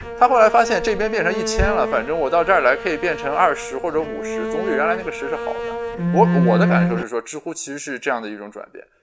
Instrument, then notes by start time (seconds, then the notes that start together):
cello
0.01 A#3
1.01 A3
1.97 A#3
4.02 A3
5.00 A#3
5.97 F3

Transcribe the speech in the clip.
他后来发现这边变成一千了，反正我到这儿来可以变成二十或者五十，总比原来那个十是好的。我我的感受是说，知乎其实是这样的一种转变，